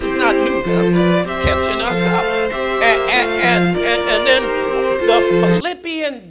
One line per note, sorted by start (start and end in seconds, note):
0.00 0.61 C4
0.00 0.63 E4
0.00 0.61 G4
0.00 0.93 C5
0.65 1.24 F3
0.65 1.24 F4
0.65 0.93 A4
0.93 1.24 B4
0.93 1.25 D5
1.24 1.86 C4
1.24 1.86 G4
1.24 3.72 C5
1.24 1.85 E5
1.85 2.18 F3
1.85 2.49 A4
1.85 2.47 F5
2.18 2.50 A3
2.51 2.81 C4
2.51 3.11 G4
2.51 3.13 E5
2.81 3.12 A#3
3.11 3.42 A3
3.11 4.36 F4
3.11 3.74 F5
3.42 3.74 F3
3.72 4.04 A#3
3.72 4.97 A#4
3.72 4.36 D5
4.04 4.35 F4
4.37 4.68 D#4
4.37 4.99 G4
4.37 5.61 C5
4.68 4.99 C4
4.99 5.46 F4
4.99 5.30 F4
4.99 5.61 A4
5.30 5.61 F3
5.48 5.61 D#4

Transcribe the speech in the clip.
is not new now, I'm just catching us up. And, and, and, and then the Philippian